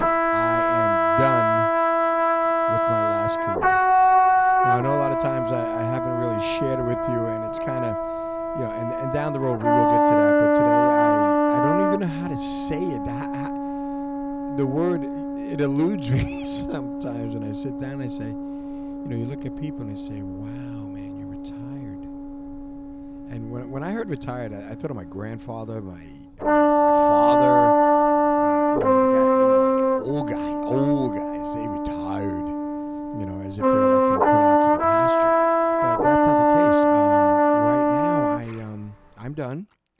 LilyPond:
\new Staff \with { instrumentName = "trombone" } { \time 4/4 \tempo 4 = 50 e'2. fis'4 | e'1 | d'2 cis'2~ | cis'1~ |
cis'1~ | cis'2 d'2 | c'4 d'2. | c'8 d'8 e'4 d'2 | }